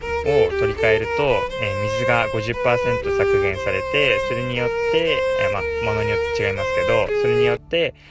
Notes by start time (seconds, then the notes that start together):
0.01 A#4
0.25 A4
0.50 G4
0.77 A4
1.02 A#4
1.29 B4
1.49 C5
2.53 B4
3.03 G4
3.53 C5
4.54 A#4
5.05 C5
5.55 A#4
6.55 C5
7.07 G#4